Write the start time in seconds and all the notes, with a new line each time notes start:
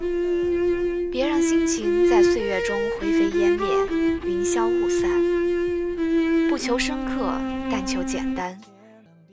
0.01 F4
1.21 E4
1.83 F4
2.38 A#4
3.01 E4
3.32 F4
3.58 G4
3.89 E4
4.22 F4
5.97 E4
6.61 C4